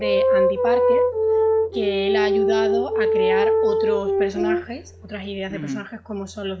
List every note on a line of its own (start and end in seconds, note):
0.00 0.55 C5
0.55 1.12 B4
1.12 1.70 A4
1.72 2.88 G4
2.88 4.03 A4
4.03 4.32 G4
4.35 4.64 F4